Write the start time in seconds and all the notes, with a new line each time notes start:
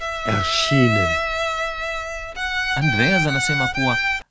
0.00 E5
2.35 F#5
2.81 G5
3.27 F#5
3.74 G5